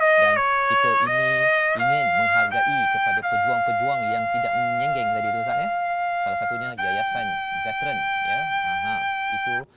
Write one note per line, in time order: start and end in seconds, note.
0.00 0.36 D#5
0.36 1.06 C#5
1.06 1.77 D#5
1.79 2.50 F5
2.50 3.22 G5
3.22 6.77 F5
6.77 9.63 G5